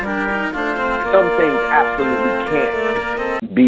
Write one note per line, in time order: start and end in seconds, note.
0.00 0.48 G3
0.00 0.29 D4
0.00 0.52 G4
0.00 0.53 A#4
0.31 0.54 D#4
0.52 1.02 A3
0.52 0.76 D4
0.52 2.94 F4
0.52 1.05 C5
0.76 1.00 C4
1.02 1.98 A#3
1.02 1.98 D5
1.98 2.46 A3
1.98 2.47 C4
1.98 2.46 C5
2.46 3.40 A#3
2.46 2.72 A#3
2.46 3.17 D5
2.72 2.96 A3
2.94 3.17 A#3
2.94 3.18 A#4
3.17 3.40 C4
3.17 3.40 A4
3.17 3.40 D#5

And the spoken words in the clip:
Some things absolutely can't be